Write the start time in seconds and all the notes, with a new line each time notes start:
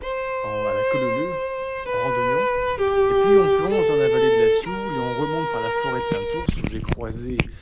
0.02 C5
1.85 B4
2.78 G4
3.70 A4
4.64 A#4